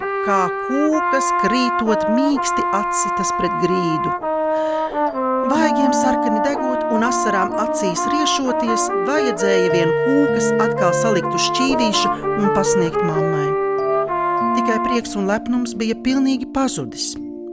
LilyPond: \new Staff \with { instrumentName = "trombone" } { \time 4/4 \tempo 4 = 128 g'2 f'2 | dis'4 f'2.~ | f'4 dis'4. d'8 c'4 | d'2 dis'4 f'4 |
dis'4 f'4 dis'8 f'8 g'8 gis'8 | ais'2. c''4 | f'4 dis'8 f'8 g'8 a'8 ais'8 gis'8 | g'2 f'2 | }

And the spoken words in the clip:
kā kūkas krītot mīksti atsitas pret grīdu. Vaigiem sarkani degot un asarām acīs riešoties, vajadzēja vien kūkas atkal salikt uz šķīvīša un pasniegt mammai tikai prieks un lepnums bija pilnīgi pazudis.